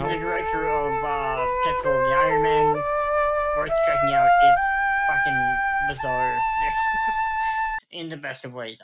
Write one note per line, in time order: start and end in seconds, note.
0.02 1.36 A4
1.36 1.82 B4
1.84 2.29 C5
2.29 2.74 A4
2.74 3.65 D5
3.68 4.11 E5
4.11 4.56 F5
4.56 5.93 G5
5.97 7.79 A5